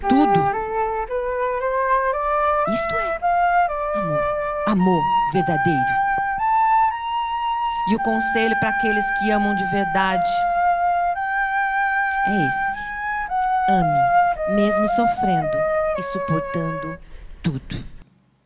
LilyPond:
\new Staff \with { instrumentName = "flute" } { \time 4/4 \tempo 4 = 113 g'4 a'4 b'4 c''4 | d''4 e''4 f''4 d''4~ | d''4 ais''4 g''2 | a''4 ais''2 g''4~ |
g''2. f''4~ | f''4 g''2. | gis''4 fis''4 f''4 dis''4 | f''8 fis''8 dis''4 cis''2 | }